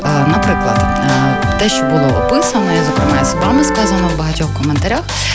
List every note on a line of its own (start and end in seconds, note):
0.00 1.67 G3
0.00 1.68 B3
0.00 2.52 G4
0.00 1.67 D5
1.67 2.09 C4
1.67 2.09 E5
2.09 2.51 B3
2.09 2.53 B3
2.09 2.50 D5
2.51 2.93 A3
2.51 3.35 C4
2.51 2.93 A4
2.51 4.17 C5
2.93 3.34 G3
2.93 3.35 E4
3.34 4.17 F#3
3.34 3.78 D4
3.34 4.17 A4
3.78 4.17 E4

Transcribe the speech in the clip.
Наприклад, те, що було описано, і зокрема і з вами сказано в багатьох коментарях,